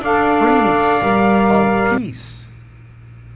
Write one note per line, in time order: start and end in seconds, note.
0.00 1.00 D4
0.00 1.01 A4
0.00 1.98 D5
0.00 1.98 F5
1.01 1.98 G3
1.01 1.98 A#4